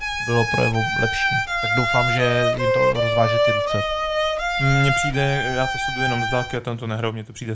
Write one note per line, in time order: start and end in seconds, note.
0.00 0.73 G#5
0.74 1.47 G5
1.47 2.19 F5
2.19 2.55 D#5
2.57 2.94 C5
2.95 3.67 D5
3.67 4.39 D#5
4.39 5.12 F5
5.13 6.59 G5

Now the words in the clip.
bylo pro Evo lepší. Tak doufám, že jim to rozváže ty ruce. Mně přijde, já to sleduji jenom z dálky, já tam to nehraju, mně to přijde